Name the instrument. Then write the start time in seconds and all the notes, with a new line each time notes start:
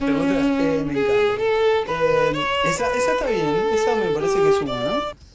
violin
0.00 C#4
0.94 G#4
1.38 A4
1.87 B4
2.33 C#5
2.77 B4
3.26 A4
4.19 G4
4.66 D5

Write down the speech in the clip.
¿Te gusta? Eh, me encanta. Eh, esa, esa está bien, esa me parece que suma, ¿no?